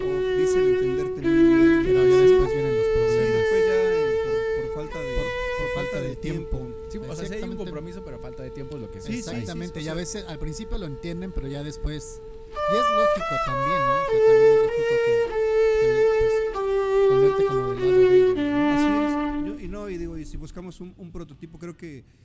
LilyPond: \new Staff \with { instrumentName = "viola" } { \time 4/4 \tempo 4 = 98 fis'2 e'4 fis'4 | a'1 | b'2 a'2~ | a'1~ |
a'1~ | a'8 d''4 e''8 cis''4 a'4 | ais'4 a'2 g'4~ | g'4 fis'4 d'2 | }